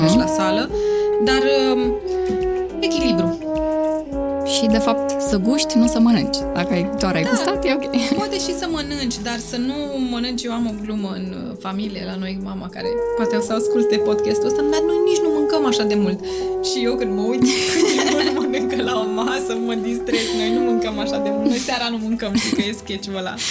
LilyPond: \new Staff \with { instrumentName = "horn" } { \time 4/4 \tempo 4 = 89 dis'4 gis'2 fis'4 | e'4 dis'4 cis'2 | dis'4 cis'2.~ | cis'4 gis'2.~ |
gis'2. ais'4 | gis'1 | fis'1~ | fis'2 f'4 cis'4 | }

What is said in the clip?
mergi la sală, dar echilibru și, de fapt, să guști, nu să mănânci. Dacă ai, doar ai da, gustat, e ok. Poate și să mănânci, dar să nu mănânci. Eu am o glumă în uh, familie, la noi, mama care poate o să asculte podcastul ăsta, dar noi nici nu mâncăm așa de mult. Și eu când mă uit când nu mănâncă la o masă, mă distrez. Noi nu mâncăm așa de mult. Noi seara nu mâncăm, și că e sketch-ul ăla